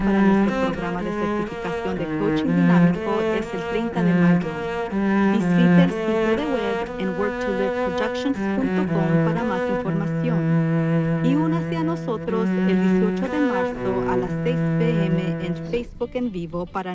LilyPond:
\new Staff \with { instrumentName = "cello" } { \time 4/4 \tempo 4 = 122 g4 c'8 ais8 gis4 ais4 | dis4 f4 a4 ais4 | f4 ais4 g4 f4 | a4 ais4 b2~ |
b4 g8 fis8 e4 b4 | e1~ | e4 fis2 b4 | b,4 e2. | }